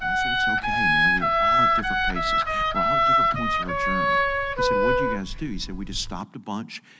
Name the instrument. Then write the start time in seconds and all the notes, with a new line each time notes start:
oboe
0.00 F#5
0.62 G#5
1.21 E5
1.82 F#5
2.14 E5
2.45 D#5
2.74 E5
3.34 D#5
3.67 C#5
4.56 B4